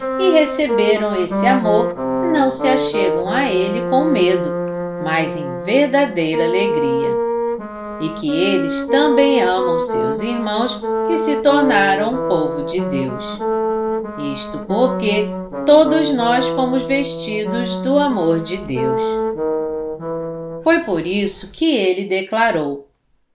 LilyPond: \new Staff \with { instrumentName = "bassoon" } { \time 4/4 \tempo 4 = 93 c'4 ais8 gis8 g8 f8 c4 | d8 dis8 f2.~ | f4.~ f16 ais2 gis16~ | gis8. cis'4 ais4 b8 a8 gis16~ |
gis8. a4 d4 e4 fis16~ | fis16 gis8 a4 gis4 fis4~ fis16 | cis8 d8 e2 fis4 | gis4 a4 dis4 e4 | }